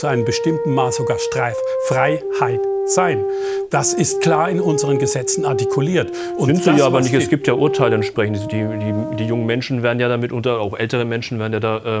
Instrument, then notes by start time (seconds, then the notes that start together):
horn
0.00 A#4
1.49 C5
2.20 G4
3.71 F4
4.06 G4
4.42 G#4
5.16 G4
5.93 F4
7.39 G4
8.14 D#4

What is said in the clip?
zu einem bestimmten Maß sogar Streiffreiheit sein. Das ist klar in unseren Gesetzen artikuliert. Und Sind sie ja aber nicht. Es gibt ja Urteile entsprechend. Die, die, die, jungen Menschen werden ja damit unter, auch ältere Menschen werden ja da